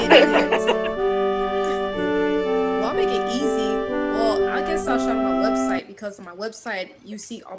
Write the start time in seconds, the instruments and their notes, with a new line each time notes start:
0.00 tuba F#3, clarinet D4 D5, viola A4
0.48 clarinet A3
0.95 tuba G3, clarinet B3, viola G4
1.92 tuba F#3, clarinet D4, viola A4
2.43 clarinet C4
2.91 tuba G3, clarinet B3, viola G4
3.37 tuba A3, clarinet C4
3.87 tuba B3, clarinet D4
4.33 tuba G3, clarinet B3
4.84 tuba C4, clarinet C4 E5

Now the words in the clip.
well, I'll make it easy. Well, I guess I'll shout out my website because on my website you see all